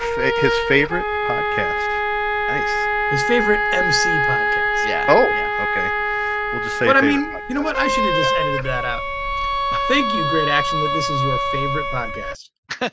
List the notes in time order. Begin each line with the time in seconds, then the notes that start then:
0.00 A#4
0.89 G#4
7.73 C5
8.64 C#5